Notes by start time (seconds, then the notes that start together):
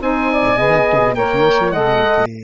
0.00 C4 D#4 C5 G#5
0.32 D5
0.56 B3 G#4 D#5
1.14 A#3 A#4 C#5 G5
1.70 G#3 A4 D#5 F#5